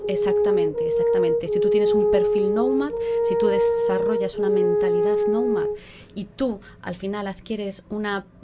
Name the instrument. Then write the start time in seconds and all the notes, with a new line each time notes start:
horn
0.00 G#4
0.74 A#4
1.44 G#4
2.89 A#4
4.33 G#4